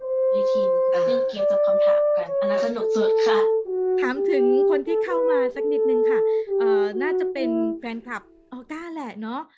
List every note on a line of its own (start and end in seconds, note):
0.00 1.36 C5
1.36 2.26 D5
2.26 2.72 C#5
2.76 3.65 A4
3.65 4.11 F#4
4.14 4.83 G4
4.86 5.07 A4
5.07 5.53 B4
5.55 6.47 A4
6.47 6.91 G4
6.91 7.35 F#4
7.35 7.81 E4